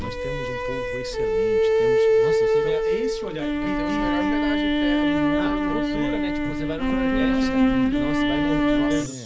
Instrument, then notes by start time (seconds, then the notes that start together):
viola
0.00 B4
1.13 A4
3.39 D4
6.78 C4
7.91 D4